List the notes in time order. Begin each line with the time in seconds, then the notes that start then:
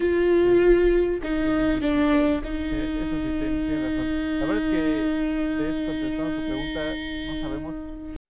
0.00 F4
1.22 D#4
1.81 D4
2.44 D#4